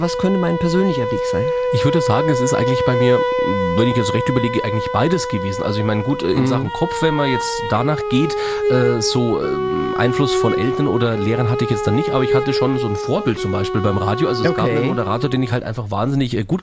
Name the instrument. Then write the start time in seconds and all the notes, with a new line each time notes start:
violin
0.00 B4
6.64 A#4
7.77 G#4
9.41 F#4
11.12 G#4
13.36 F#4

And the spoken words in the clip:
was könnte mein persönlicher Weg sein. Ich würde sagen, es ist eigentlich bei mir, wenn ich jetzt recht überlege, eigentlich beides gewesen. Also ich meine, gut, in mhm. Sachen Kopf, wenn man jetzt danach geht, äh, so äh, Einfluss von Eltern oder Lehrern hatte ich jetzt dann nicht, aber ich hatte schon so ein Vorbild zum Beispiel beim Radio. Also es okay. gab einen Moderator, den ich halt einfach wahnsinnig äh, gut